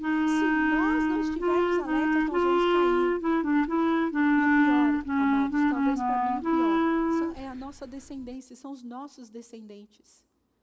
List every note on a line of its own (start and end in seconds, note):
0.00 1.37 D#4
1.38 1.83 F4
1.83 2.29 D#4
2.30 3.20 F4
3.20 3.43 E4
3.43 3.66 D4
3.67 4.11 E4
4.11 5.03 D4
5.04 5.50 C#4
5.50 5.72 D4
5.72 5.95 C#4
5.95 6.41 B3
6.41 7.33 E4